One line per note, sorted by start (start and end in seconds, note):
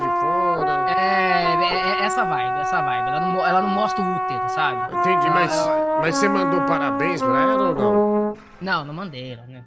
0.00 0.58 F4
0.60 1.42 F#4
1.42 1.71 F4
1.73 4.90 F#4
4.91 5.48 F4
5.48 6.06 D#4
6.06 7.17 C#4
7.17 7.75 C4
7.77 8.35 G#3